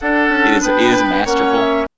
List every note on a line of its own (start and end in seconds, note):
0.00 0.29 D4
0.00 1.25 D4
0.00 0.61 A4
0.00 0.61 F#5
0.29 0.60 C#4
0.61 1.23 B3
0.61 1.24 B4
0.61 1.26 G5
1.24 1.87 A#3
1.24 1.87 C#4
1.24 1.86 C#5
1.24 1.55 F#5
1.55 1.87 E5